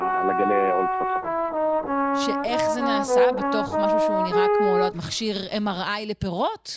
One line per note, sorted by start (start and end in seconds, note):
0.00 1.23 F#4
1.23 1.52 E4
1.52 1.83 D#4
1.86 2.47 C#4
2.48 2.78 D#4
2.78 3.06 C#4
3.06 3.37 B3
3.38 3.69 C#4
3.71 4.30 D#4
4.30 4.92 G#4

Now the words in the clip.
לגלי אולטרסאונד. שאיך זה נעשה? בתוך משהו שהוא נראה כמו, לא יודעת, מכשיר MRI לפירות?